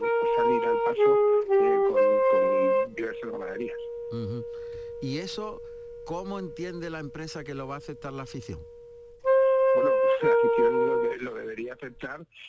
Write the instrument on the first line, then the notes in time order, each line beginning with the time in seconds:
saxophone
0.00 A#4
0.94 G#4
1.45 G4
1.92 C5
2.87 A#4
9.23 C5
10.19 A#4